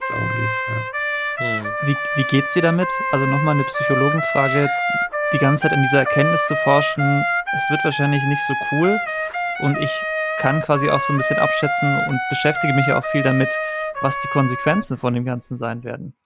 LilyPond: \new Staff \with { instrumentName = "trumpet" } { \time 4/4 \tempo 4 = 129 c''2 d''4 e''8 d''8~ | d''2 c''2 | d''4 e''4 f''4 d''4 | g''4 d''4 dis''4 f''4 |
g''4 gis''2 f''8 dis''8 | f''8 fis''8 dis''2 cis''4 | dis''4 f''4 fis''4 f''4 | dis''2 cis''2 | }